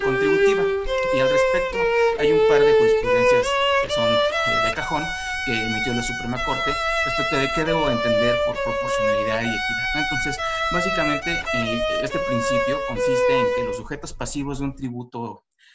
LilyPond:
\new Staff \with { instrumentName = "violin" } { \time 4/4 \tempo 4 = 139 g'2 c''2 | ais'4 a'2 b'4 | cis''4 d''4 e''4 fis''4~ | fis''2~ fis''8. e''4~ e''16~ |
e''4.~ e''16 d''2 cis''16~ | cis''4.~ cis''16 fis''2~ fis''16 | e''2 fis''8 e''8 dis''4 | cis''2 b'2 | }